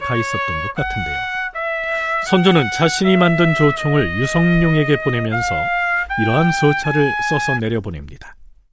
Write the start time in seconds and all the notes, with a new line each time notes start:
0.00 C#5
0.76 F#5
1.54 E5
2.26 F#5
3.03 E5
3.77 D#5
5.31 F5
6.08 G5
6.84 G#5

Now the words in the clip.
가 있었던 것 같은데요. 선조는 자신이 만든 조총을 유성룡에게 보내면서 이러한 서찰을 써서 내려보냅니다.